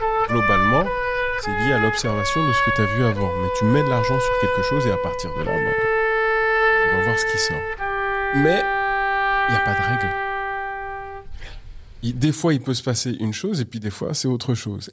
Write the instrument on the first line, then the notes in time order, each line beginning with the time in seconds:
oboe
0.00 A4
0.27 D5
0.84 B4
1.43 G#4
2.03 C#5
3.15 B4
5.45 A4
7.78 G4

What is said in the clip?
globalement, c'est lié à l'observation de ce que tu as vu avant. Mais tu mets de l'argent sur quelque chose et à partir de là, ben, on va voir ce qui sort. Mais il n'y a pas de règle des fois, il peut se passer une chose et puis des fois, c'est autre chose.